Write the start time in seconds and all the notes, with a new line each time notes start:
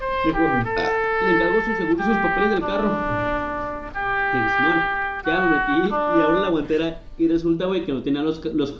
0.00 C5
0.33 G4
0.64 A4
1.98 G4
2.60 D4
3.94 G4
5.23 F#4
5.89 D4